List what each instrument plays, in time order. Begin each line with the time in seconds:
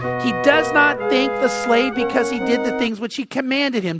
0.00 tuba B3, trombone F#4, horn B4, trumpet D#5
0.50 tuba A#3
0.96 tuba G#3, trombone G#4, trumpet F5
1.92 tuba A#3, trombone C#4, horn A#4, trumpet F#5
2.38 tuba C4, trombone D#4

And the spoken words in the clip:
He does not thank the slave because he did the things which he commanded him